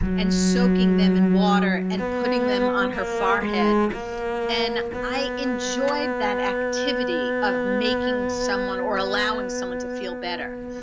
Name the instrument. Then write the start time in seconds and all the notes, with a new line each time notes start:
cello
0.01 F#3
1.99 B3
2.93 A#3
3.42 G#3
3.93 A#3
4.93 B3